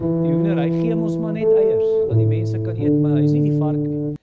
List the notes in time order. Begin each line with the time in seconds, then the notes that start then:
0.00 E3
1.38 A3
2.10 A2
2.78 D3